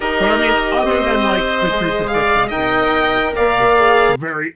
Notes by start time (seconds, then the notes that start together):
0.00 D#4 G4 A#4 D#5
0.84 C4 C5
1.69 G#3 G#4
2.07 F5
2.13 D5
2.47 D#4 A#4 D#5 G5
3.35 A#3 D5 F5
3.77 G#4